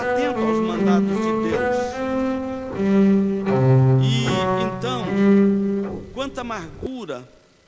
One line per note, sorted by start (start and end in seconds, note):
0.00 0.35 B3
0.35 0.74 A3
0.76 1.15 G3
1.15 1.54 A3
1.55 1.92 B3
1.92 2.70 C4
2.76 3.50 G3
3.50 4.28 C3
4.29 5.06 F#3
5.07 5.85 G3